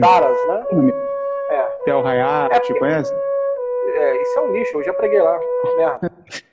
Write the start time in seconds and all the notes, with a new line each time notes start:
0.00 B4
0.61 C#5
1.80 B4
3.00 C#5
3.56 B4
4.76 C#5
5.35 B4